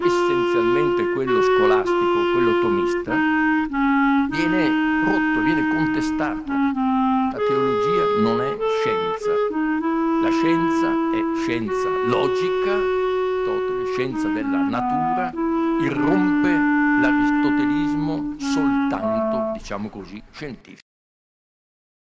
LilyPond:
\new Staff \with { instrumentName = "clarinet" } { \time 4/4 \tempo 4 = 98 f'2 fis'4 f'4~ | f'4 dis'4 cis'4 dis'4~ | dis'2~ dis'8 cis'8 c'4 | gis'2 a'4 gis'8 dis'8 |
e'2. fis'4~ | fis'2. dis'8 cis'8 | b4 e'4 d'2~ | d'2 cis'4 a4 | }